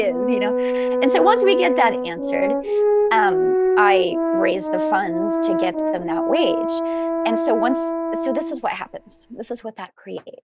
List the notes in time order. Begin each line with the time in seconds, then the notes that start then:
0.00 B3
2.16 C#4
2.63 G#4
3.11 F#4
4.06 E4
4.52 D#4
5.02 E4
5.72 D#4
6.00 E4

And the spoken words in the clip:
is, you know? And so once we get that answered, um, I raise the funds to get them that wage. And so once, so this is what happens. This is what that creates.